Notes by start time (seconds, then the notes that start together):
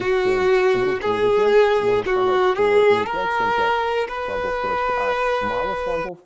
0.00 F#4
1.01 G#4
2.06 F#4
2.55 G#4
3.06 A#4
4.08 B4